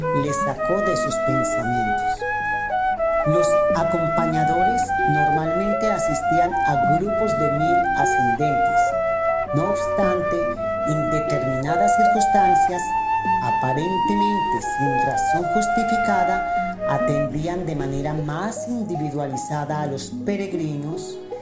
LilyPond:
\new Staff \with { instrumentName = "flute" } { \time 4/4 \tempo 4 = 111 b'8 cis''8 dis''4 e''4 fis''4 | gis''4 fis''8 e''8 d''4 e''4 | fis''4 g''4 e''4. f''8 | g''8 f''8 e''4 f''8 g''4 f''8~ |
f''8 e''4 d''2 e''8~ | e''4. f''4 g''4 a''8~ | a''4. ais''4. gis''4 | g''8 f''2~ f''8 dis''4 | }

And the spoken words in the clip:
le sacó de sus pensamientos. Los acompañadores normalmente asistían a grupos de mil ascendentes. No obstante, en determinadas circunstancias, aparentemente sin razón justificada, atendían de manera más individualizada a los peregrinos